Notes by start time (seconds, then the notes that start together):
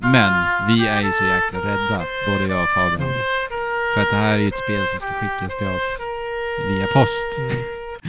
0.02 F4
0.77 G4
1.02 A4
1.52 A#4
1.99 C5
2.48 D5
2.99 C5
3.50 A#4
4.51 C5
5.00 G4
5.48 C5
5.98 A#4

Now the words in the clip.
Men vi är ju så jäkla rädda, både jag och Fabian. mm, För att det här är ju ett spel som ska skickas till oss via post. mm.